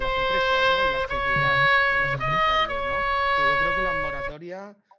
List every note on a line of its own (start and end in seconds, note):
0.00 1.07 C5
1.09 2.17 C#5
2.19 2.68 D#5
2.68 4.30 C#5